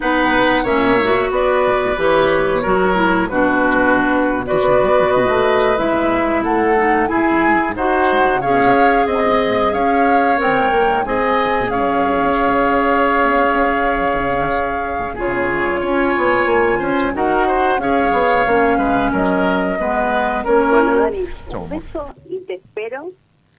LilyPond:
<<
  \new Staff \with { instrumentName = "flute" } { \time 4/4 \tempo 4 = 91 fis''4 e''4 d''4 cis''4~ | cis''4 b'4.~ b'16 d''4 dis''16~ | dis''8. e''4 fis''4 gis''4 fis''16~ | fis''8. f''4 dis''4 f''4 g''16~ |
g''8. gis''4 f''2~ f''16~ | f''2. cis''4 | gis''2 fis''4 f''4~ | f''4 dis''2 cis''4 | }
  \new Staff \with { instrumentName = "oboe" } { \time 4/4 b'4 cis''4 b'2 | ais'4 fis'4.~ fis'16 b'4~ b'16~ | b'4.~ b'16 a'4 gis'4 c''16~ | c''8. cis''4 dis''4 cis''4~ cis''16~ |
cis''8. dis''4 cis''2~ cis''16~ | cis''2. gis'4 | cis''4. c''8 ais'8 c''8 cis''4~ | cis''8 b'8 ais'4 b'4 ais'4 | }
  \new Staff \with { instrumentName = "clarinet" } { \time 4/4 dis'4 cis'8 fis'4. g'4 | fis'8 e'8 d'4.~ d'16 fis'4~ fis'16~ | fis'8. e'4. dis'8 e'4 fis'16~ | fis'8. gis'2. ais'16~ |
ais'8. gis'2.~ gis'16~ | gis'2. f'4~ | f'2 fis'4 gis'4 | cis'2 b4 cis'4 | }
  \new Staff \with { instrumentName = "bassoon" } { \time 4/4 b4 ais4 b4 e4 | fis4 b,2 b4 | a8. gis4 a4 e'4 dis'16~ | dis'8. cis'4 c'4 cis'4 c'16~ |
c'16 ais8 c'4 cis'2~ cis'16~ | cis'2. cis4 | cis'8 b8 ais8 cis'8 dis'4 cis'8 b8 | ais8 gis8 fis4 gis4 ais4 | }
>>